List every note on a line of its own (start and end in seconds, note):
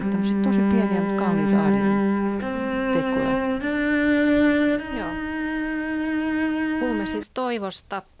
0.00 2.40 G3
2.41 3.61 C4
3.61 4.79 D4
4.79 7.19 D#4